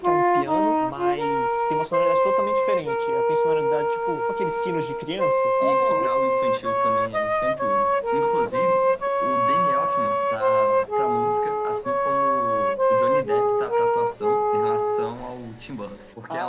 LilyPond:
\new Staff \with { instrumentName = "saxophone" } { \time 4/4 \tempo 4 = 127 f'4 dis'4 f'8 ais'4. | c''2 ais'2~ | ais'2. c''4~ | c''2 cis''4 dis''4 |
cis''4 ais'4 c''4 cis''4~ | cis''2 c''4 gis'4~ | gis'4 cis''2 c''4 | gis'4 ais'4 gis'2 | }